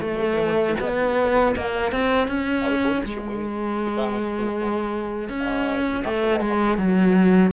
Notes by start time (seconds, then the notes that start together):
0.00 A3
0.80 B3
1.56 A#3
1.91 C4
2.27 C#4
3.05 G#3
5.28 C#4
6.04 A3
6.40 G#3
6.77 F#3